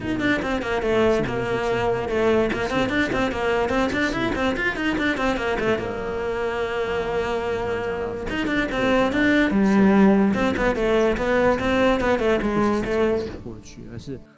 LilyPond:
\new Staff \with { instrumentName = "cello" } { \time 4/4 \tempo 4 = 145 dis'8 d'8 c'8 ais8 a4 ais4~ | ais4 a4 ais8 c'8 d'8 c'8 | ais4 c'8 d'8 e'8 c'8 f'8 dis'8 | d'8 c'8 ais8 a8 ais2~ |
ais1 | dis'8 d'8 c'4 d'4 g4~ | g4 c'8 b8 a4 b4 | c'4 b8 a8 gis4 a4 | }